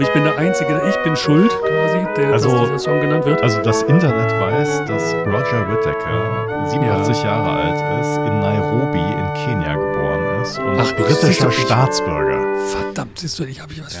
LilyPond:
<<
  \new Staff \with { instrumentName = "trumpet" } { \time 4/4 \tempo 4 = 148 dis''4 fis''4 dis''4 cis''4 | dis''4 b'4 cis''4 dis''4 | e''4 cis''8 d''8 e''4 fis''4 | e''4 d''4 cis''2 |
fis''1~ | fis''1 | d''2 e''4. d''8 | c''2 b'2 | }
  \new Staff \with { instrumentName = "horn" } { \time 4/4 b'4 cis''4. b'8 ais'4~ | ais'4 gis'4 fis'2 | e'2 a'2 | gis'4 b'4 a'2~ |
a'1~ | a'1 | b'2 g'4 e'4~ | e'4 a'4 g'2 | }
  \new Staff \with { instrumentName = "trombone" } { \time 4/4 gis'4 fis'2. | dis'2 cis'4 b4~ | b4 a8 b8 cis'4 d'8 cis'8 | b4 e'2. |
d'1~ | d'1~ | d'2 c'4 b4 | c'4 d'2. | }
  \new Staff \with { instrumentName = "tuba" } { \time 4/4 gis4 ais4 b4 fis4 | g4 gis4 ais4 b4 | gis4 a4 a,4 d4 | e4 gis4 a4 a,4 |
d1~ | d1 | g2 c'4 gis4 | a8 g8 fis4 g2 | }
>>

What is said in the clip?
Ich bin der Einzige, ich bin schuld quasi, der, also, dass dieser Song genannt wird. Also das Internet weiß, dass Roger Whittaker 87 ja. Jahre alt ist, in Nairobi in Kenia geboren ist und Ach, britischer ich, Staatsbürger. Verdammt, siehst du, ich habe ich was ja.